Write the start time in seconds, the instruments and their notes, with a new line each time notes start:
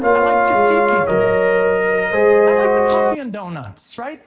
0.00 tuba A#3, trombone F4, horn C#5, trumpet F5
0.52 tuba G#3
1.06 tuba F#3, trombone A#4, trumpet D#5
1.89 horn A#4
2.11 tuba G#3, trombone G#4, horn C5
2.63 trombone F#4